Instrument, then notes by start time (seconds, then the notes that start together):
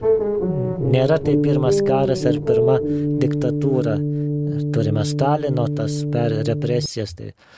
tuba
0.01 A3
0.19 G#3
0.40 F#3
0.83 C#3
1.24 D3
1.63 G3
2.02 F#3
2.19 D3
2.45 A3
2.80 D3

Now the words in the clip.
Nėra tai pirmas karas ar pirma diktatūra. Turime Stalino tas per represijas, tai